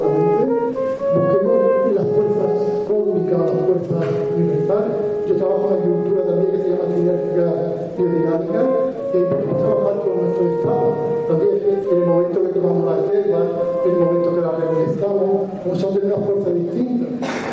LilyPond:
\new Staff \with { instrumentName = "horn" } { \time 4/4 \tempo 4 = 124 gis'4 ais'8 c''8 cis''4 c''4 | gis'2 fis'2 | gis'1~ | gis'1~ |
gis'8 ais'4 c''4 cis''4 c''8~ | c''8 ais'2.~ ais'8 | g'8 c''4 g'2~ g'8 | c''2 b'4 g'4 | }